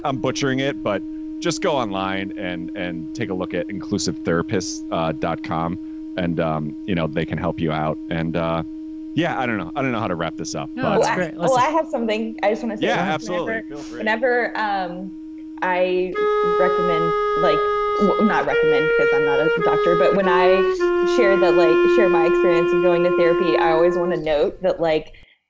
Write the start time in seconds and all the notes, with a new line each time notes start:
0.00 D#4
16.13 G#4
18.49 A#4
19.58 G#4
20.20 F#4
20.77 F4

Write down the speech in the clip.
I'm butchering it, but just go online and and take a look at inclusivetherapist.com, and um, you know they can help you out. And uh, yeah, I don't know, I don't know how to wrap this up, No, but that's well, great. I, well, Listen. I have something I just want to say. yeah, whenever- absolutely. Feel free. Whenever um, I recommend like well, not recommend because I'm not a doctor, but when I share that like share my experience of going to therapy, I always want to note that like